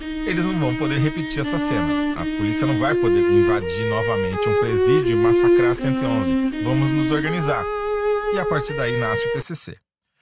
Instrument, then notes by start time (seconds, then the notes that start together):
viola
0.00 D#4
1.43 D4
2.19 D#4
2.88 F4
3.60 A#4
4.33 G#4
4.67 F#4
5.02 F4
5.79 C4
6.52 D#4
7.24 G#4
8.68 A#4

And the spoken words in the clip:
eles não vão poder repetir essa cena. A polícia não vai poder invadir novamente um presídio e massacrar 111. Vamos nos organizar. E a partir daí nasce o PCC.